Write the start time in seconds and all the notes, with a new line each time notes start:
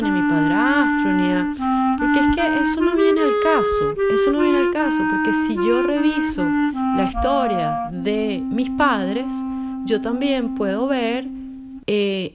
0.00 D4
1.58 C4
1.97 D4
2.36 D#4
2.78 F4
2.96 G4
3.16 G#4
3.95 G4
4.35 F4
4.74 D#4
5.54 F4
5.92 D#4
6.34 D4
6.72 C4
7.12 A#3
7.89 C4